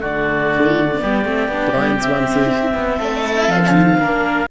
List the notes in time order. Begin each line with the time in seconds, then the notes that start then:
0.00 D3 A3 F#4 D5
0.99 G3 B3 G4
1.25 A3 C4
1.48 B3 D4
1.76 G3 B3
1.97 C4 E5
2.73 B3
2.98 A3 A4
3.47 F3 F5
3.98 A#3 D4 A#4